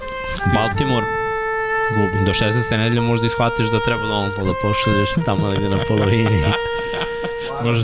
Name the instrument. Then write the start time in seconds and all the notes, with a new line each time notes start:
oboe
0.00 C5
0.38 G4
0.74 A4
2.96 A#4
4.43 C5
5.19 A#4